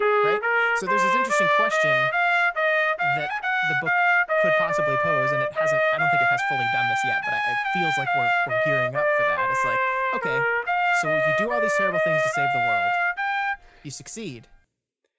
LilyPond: \new Staff \with { instrumentName = "trumpet" } { \time 4/4 \tempo 4 = 141 gis'4 ais'4 c''4 d''4 | dis''4 f''4 dis''4 f''8 fis''16 gis''16 | fis''4 f''4 dis''4 d''4~ | d''4 dis''4 f''4 g''4~ |
g''4 gis''4 g''4 f''4 | dis''4 d''4 c''2 | ais'4 f''4 dis''4 d''4 | dis''4 f''2 g''4 | }